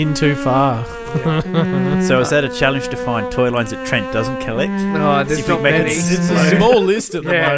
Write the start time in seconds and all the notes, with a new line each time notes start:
0.02 C#4
0.74 A#3
1.44 F#3
2.18 B3
3.61 C4
4.54 G3
5.25 A3
5.95 F3